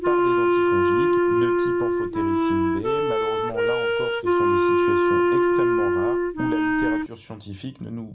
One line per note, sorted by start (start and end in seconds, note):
0.00 2.10 F4
2.10 2.81 E4
2.81 3.52 A4
3.53 4.23 A#4
4.23 6.33 F4
6.33 7.04 D#4